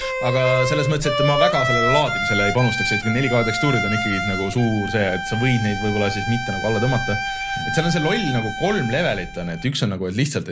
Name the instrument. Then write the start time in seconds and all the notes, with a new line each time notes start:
violin
0.00 C5
1.03 D5
1.53 E5
2.05 F5
2.57 G5
3.02 F5
4.57 G5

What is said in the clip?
aga selles mõttes, et ma väga sellele laadimisele ei panustaks, et 4K tekstuurid on ikkagi nagu suur see, et sa võid neid võib-olla siis mitte nagu alla tõmmata. et seal on see loll nagu kolm levelit on, et üks on nagu et lihtsalt,